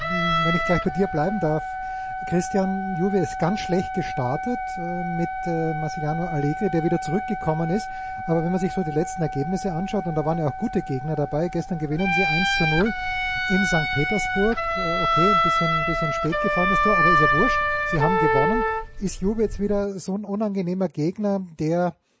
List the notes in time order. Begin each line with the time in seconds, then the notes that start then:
0.00 E5
0.85 F#5
11.98 G5
12.85 F#5
14.56 E5
16.31 D5
17.99 A4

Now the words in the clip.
Wenn ich gleich bei dir bleiben darf, Christian, Juve ist ganz schlecht gestartet äh, mit äh, Massimiliano Allegri, der wieder zurückgekommen ist. Aber wenn man sich so die letzten Ergebnisse anschaut, und da waren ja auch gute Gegner dabei, gestern gewinnen sie 1 zu 0 in St. Petersburg. Äh, okay, ein bisschen, ein bisschen spät gefallen das Tor, aber ist ja wurscht. Sie haben gewonnen. Ist Juve jetzt wieder so ein unangenehmer Gegner, der